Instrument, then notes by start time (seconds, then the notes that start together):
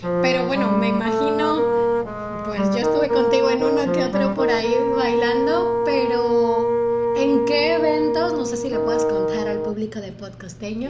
bassoon
0.02 F3
0.54 G3
1.03 A3
1.55 A#3
2.04 G#3
2.55 G3
2.80 D#3
3.08 A#3
3.58 D#3
3.84 F3
4.11 G3
4.35 D#3
4.62 A#3
8.70 D#3